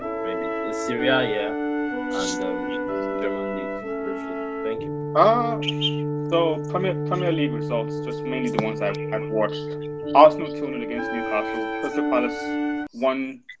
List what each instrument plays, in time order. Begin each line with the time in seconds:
0.00 tuba C#4, clarinet E4, horn A4, trumpet E5
0.94 clarinet D4, tuba D4, trumpet F#5
1.90 tuba B3, horn B4
2.87 tuba G3, trumpet E5
3.81 tuba A3, clarinet C#4, horn A4
4.76 tuba D3, clarinet D4, trumpet F#5
10.02 tuba D4
10.94 tuba C#4, clarinet E4, trumpet G5
11.91 tuba D4, clarinet D4, trumpet F#5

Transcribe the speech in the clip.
maybe Serie A, yeah, and um, German League briefly. Thank you. Uh so Premier Premier League results, just mainly the ones I've, I've watched. Arsenal 2 0 against Newcastle. Crystal Palace 1